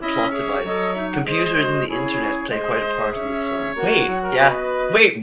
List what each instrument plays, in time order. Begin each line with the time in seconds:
0.00 bassoon C#4, clarinet E4, oboe D#5, flute E5
0.31 clarinet G#4, oboe C#5
0.64 bassoon F#3, clarinet A4, flute D#5
0.94 clarinet D#4, flute E5
1.11 flute F#5
1.24 bassoon G#3, clarinet G#4, oboe C5, flute D#5
1.57 clarinet F#4
1.86 bassoon C#3, clarinet E4, oboe G#4, flute C#5
2.48 bassoon G#3, oboe C5, flute D#5
2.54 clarinet G#4
3.12 bassoon C#4, oboe C#5, flute E5
3.75 bassoon A#3, clarinet F#4, flute F#5
4.07 bassoon F#3
4.22 oboe A#4
4.36 bassoon B3, oboe B4, flute D#5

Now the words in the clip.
plot device. Computers and the internet play quite a part in this film. Wait, Yeah, wait,